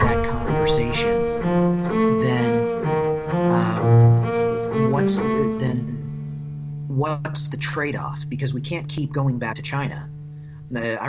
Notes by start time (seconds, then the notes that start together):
0.00 A#3
0.48 D#3
0.94 A#3
1.41 F3
1.90 A3
2.36 A#3
2.83 D#3
3.31 F3
3.80 A#2
4.23 A#3
4.73 A3
4.94 G3
5.19 A3
5.66 D3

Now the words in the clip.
that conversation, then uh, what's the, then what's the trade-off? Because we can't keep going back to China. Uh, I